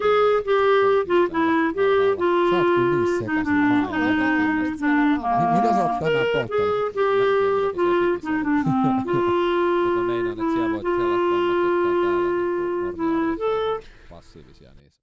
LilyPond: \new Staff \with { instrumentName = "clarinet" } { \time 4/4 \tempo 4 = 139 gis'4 g'4. f'8 e'4 | g'4 f'2~ f'8 dis'8 | d'4 dis'2 d'4 | ais2 ais'4 gis'4 |
g'2 f'4 dis'8 d'8 | c'4 f'2. | e'4 f'2.~ | f'2 e'4 a'4 | }